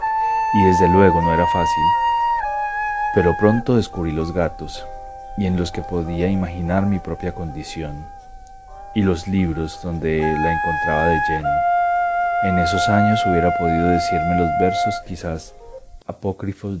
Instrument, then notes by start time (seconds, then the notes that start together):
flute
0.00 A5
1.21 A#5
2.40 G#5
3.59 G5
10.19 G#5
11.42 F5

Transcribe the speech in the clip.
Y desde luego no era fácil, pero pronto descubrí los gatos, y en los que podía imaginar mi propia condición, y los libros donde la encontraba de lleno. En esos años hubiera podido decirme los versos quizás apócrifos